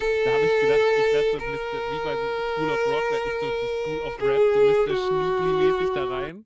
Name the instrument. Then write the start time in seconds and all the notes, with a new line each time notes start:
violin
0.00 A4
1.39 A#4
4.20 G#4
4.89 F#4